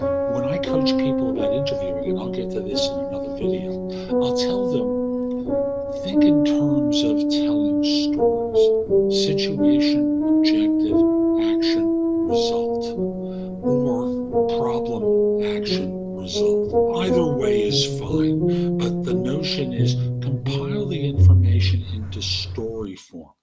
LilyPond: \new Staff \with { instrumentName = "tuba" } { \time 4/4 \tempo 4 = 88 cis'4 c'4 cis'4 fis4 | cis'4 fis4 b2 | cis'4 d'2. | ais8 a8 g4 d'4 dis'4 |
e'2 ais4 fis4 | b4 ais4 gis4 fis4 | gis8 ais8 b8 gis8 cis8 dis8 f4 | fis4 b,4 cis4 fis,4 | }